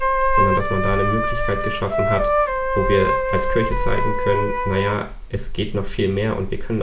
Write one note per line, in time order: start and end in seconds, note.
0.00 0.59 C5
0.59 1.83 D5
1.89 2.18 E5
2.18 2.46 D5
2.46 3.70 C5
3.70 4.94 B4